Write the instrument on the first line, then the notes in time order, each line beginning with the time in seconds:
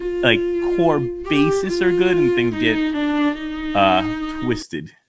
viola
0.00 F4
1.25 G4
1.68 F4
2.52 D#4
2.93 D4
3.34 D#4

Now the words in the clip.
like core basis, are good, and things get uh twisted,